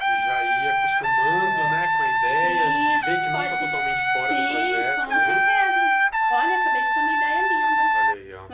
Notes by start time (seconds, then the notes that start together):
0.00 G5
1.03 A5
3.02 F#5
5.08 G5
6.12 A5